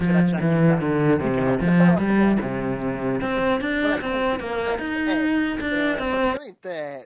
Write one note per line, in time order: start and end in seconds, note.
0.00 0.37 F3
0.41 0.80 E3
0.80 1.19 D3
1.19 1.59 C3
1.60 1.98 F3
1.98 2.38 G3
2.41 3.21 C3
3.21 3.60 C4
3.60 4.00 D4
4.01 4.39 C4
4.39 4.79 A#3
4.79 5.59 D#4
5.60 5.98 D4
5.98 6.37 C4